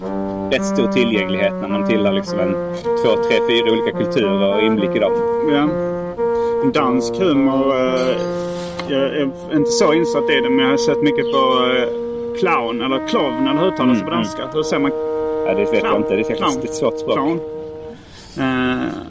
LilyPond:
\new Staff \with { instrumentName = "bassoon" } { \time 4/4 \tempo 4 = 107 g,4 g4 fis4 g4 | f4 ais2 f8 g8 | a8 f8 ais4 f4 ais4 | ais,4 c4 f2~ |
f4 ais2.~ | ais2. dis'4~ | dis'2 dis2~ | dis1 | }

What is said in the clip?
rätt stor tillgänglighet när man tillhör liksom en två, tre, fyra olika kulturer och inblick i dem. Ja. Dansk humor. Eh, jag är inte så insatt i det men jag har sett mycket på eh, clown eller clown eller hur uttalas det på danska? Hur säger man Ja, det vet jag Clown. inte. Det är ett svårt språk. Clown. Eh,